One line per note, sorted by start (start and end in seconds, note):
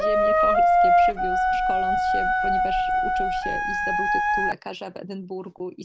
0.00 0.54 D#5
0.54 1.11 F5
1.15 3.41 F#5
3.41 4.52 G#5